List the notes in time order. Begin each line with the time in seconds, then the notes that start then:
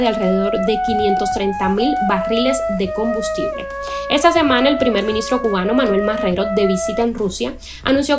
0.00 E5
0.66 F#5
1.39 G#5
1.76 F#5
2.09 E5
2.83 D#5
3.52 C#5
4.22 E5
4.91 C#5
5.62 D#5
6.36 E5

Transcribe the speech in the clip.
de alrededor de 530 mil barriles de combustible. Esta semana el primer ministro cubano Manuel Marrero, de visita en Rusia, anunció